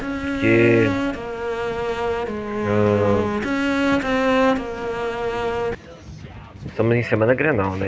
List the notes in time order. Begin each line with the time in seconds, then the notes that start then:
0.00 C#4
1.14 A#3
2.27 G#3
3.44 C#4
4.02 C4
4.56 A#3